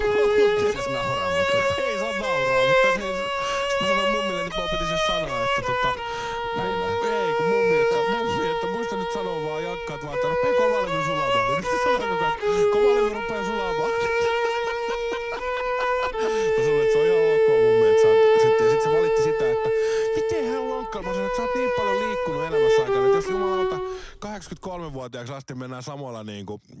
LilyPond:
\new Staff \with { instrumentName = "violin" } { \time 4/4 \tempo 4 = 80 gis'4 cis''2 c''4 | cis''2 dis''4 cis''8 b'8 | ais'1~ | ais'4. b'4 cis''4 b'8 |
ais'8 gis'4 ais'2~ ais'8~ | ais'8 b'4 a'2~ a'8~ | a'1 | b'2 a'8 g'8 fis'4 | }